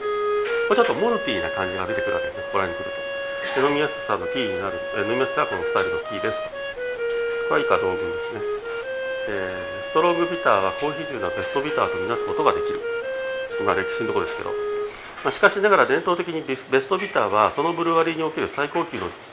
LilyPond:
\new Staff \with { instrumentName = "clarinet" } { \time 4/4 \tempo 4 = 129 gis'4 ais'8 c''8 cis''2 | c''4 cis''2.~ | cis''4 b'4 cis''2 | ais'4 dis''4 cis''8 b'8 ais'4~ |
ais'2 gis'8 ais'8 c''4 | cis''1 | c''4 ais'4 gis'4. ais'8 | c''4 ais'2 gis'4 | }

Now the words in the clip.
ーこれちょっとモルティーな感じが出てくるわけですね。ここら辺に来ると。で飲みやすさのキーになる、えー飲みやすさがこのスタイルのキーですと。これは以下同文ですね、えーストロングビターは高比重な Best Bitter とみなすことができる。まあ歴史のところですけど、まあ、しかしながら伝統的にベスベストビターはそのブルワリーにおける最高級の